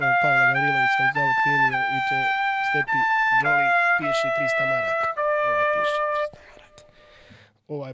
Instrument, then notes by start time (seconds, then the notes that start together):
trumpet
0.00 F5
0.54 G5
1.14 A5
1.71 G5
2.87 A5
3.44 F5
4.02 E5
5.16 D5